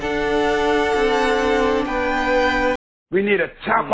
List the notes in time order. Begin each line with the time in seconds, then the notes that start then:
0.00 D4 A4 F#5
0.94 C4
1.85 B3 B4 G5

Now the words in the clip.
We need to chop mm-hmm.